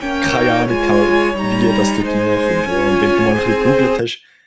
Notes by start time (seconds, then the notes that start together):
0.00 A#3 C#4 C#5 G5
0.33 D#4
0.68 G#3 F4 G#5
1.33 G3 D#4 A#5
2.02 G#3 C5 G#5
2.65 C#4 F4 C#5
3.33 C4 G#4 C5